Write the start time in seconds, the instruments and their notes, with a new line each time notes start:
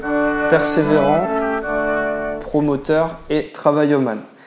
0.00 bassoon D3, clarinet D4, oboe F#4, flute D5
0.80 bassoon G3, oboe B4, flute E5
1.21 bassoon A3, clarinet C#4, oboe A4
1.40 oboe G4
1.61 bassoon D3, clarinet A3, oboe F#4, flute D5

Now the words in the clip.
persévérant, promoteur et travailloman.